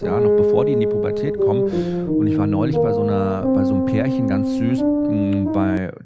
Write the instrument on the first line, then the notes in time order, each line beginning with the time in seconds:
tuba
0.01 G#3
1.36 G3
1.72 F3
2.06 D#3
2.72 A#3
3.42 C4
4.78 D4
5.45 D#4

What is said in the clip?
ja, noch bevor die in die Pubertät kommen. Und ich war neulich bei so einer, bei so einem Pärchen ganz süß, mm, bei